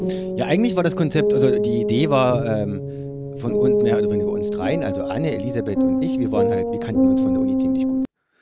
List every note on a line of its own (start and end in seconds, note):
0.00 1.13 F#3
1.13 2.29 G#3
2.29 3.45 C#3
3.48 4.60 G#3
4.60 5.74 C#4
5.74 6.32 C4
6.34 6.91 A#3
6.94 8.05 C4